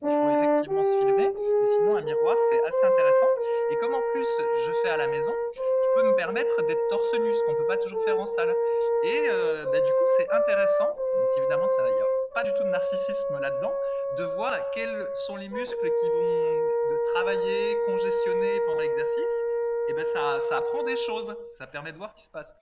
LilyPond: \new Staff \with { instrumentName = "horn" } { \time 4/4 \tempo 4 = 89 d'4 g'4 gis'4 ais'4 | c''4 ais'2.~ | ais'16 c''4 ais'2~ ais'8 a'16~ | a'16 ais'2 c''4 d''8.~ |
d''16 c''2 cis''4.~ cis''16~ | cis''2. b'16 ais'8.~ | ais'1~ | ais'1 | }